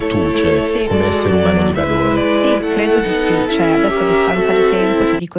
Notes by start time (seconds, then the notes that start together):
0.00 A3 E4 A4 C#5
0.85 G#3 F#4 D5
1.29 F#3
1.74 G#3 E4 B4 E5
2.16 D5
2.61 A3 A4 F#5
3.04 B3 D#4
3.47 C#4 E4 E5
3.89 G4 A#4
4.33 C4 F#4 A4
4.79 E4